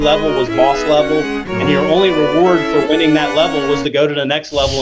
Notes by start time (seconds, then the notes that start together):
0.00 G#3 G#4 B4 D#5
0.24 F#4 A#4
0.46 C#4 E4 G#4 E5
0.72 B3 D#4
0.95 A#3 C#4 F#4 F#5
1.21 G#3 G#4
1.45 F#3 F#4 A#4 C#5
1.91 B3 B4 D5
2.40 C#4 E4 A4 E5
2.87 D4 F#5
3.15 B4
3.37 A#3 C#4 C#5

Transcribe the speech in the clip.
level was boss level, Oh. and your only reward for winning that level was to go to the next level